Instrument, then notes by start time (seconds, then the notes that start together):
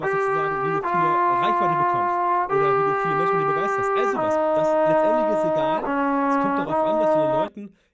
trombone
0.02 G4
0.83 F4
2.49 G4
4.15 D#4
5.85 C#4
6.68 D#4